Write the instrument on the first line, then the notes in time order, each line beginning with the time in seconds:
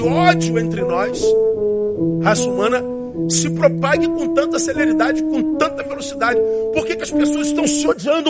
tuba
0.00 E3
0.77 B3
1.20 A3
1.55 G#3
1.97 E3
2.35 B3
3.14 E3
3.94 E4
4.75 D#4
5.52 C#4
6.28 A3
7.11 D4